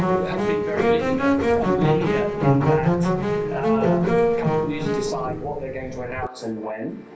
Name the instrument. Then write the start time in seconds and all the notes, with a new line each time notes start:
double bass
0.00 F#3
0.37 G#3
0.80 A#3
0.99 C4
1.18 C#4
1.42 A#3
1.62 F#3
1.82 D#3
2.04 G#3
2.42 C#3
2.64 D#3
2.84 F3
3.03 F#3
3.21 G#3
3.62 A3
3.84 F3
4.07 A#3
4.45 D#3
4.84 G#3